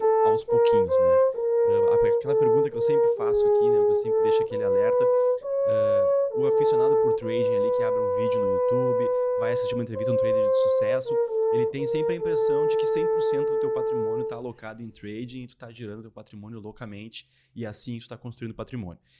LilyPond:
\new Staff \with { instrumentName = "horn" } { \time 4/4 \tempo 4 = 133 a'4 ais'4 c''4 ais'4~ | ais'4 a'4 ais'4 gis'4~ | gis'4 a'4 b'2 | cis''2 a'2 |
b'1~ | b'2 c''2~ | c''8 ais'8 a'4 ais'4 a'4~ | a'1 | }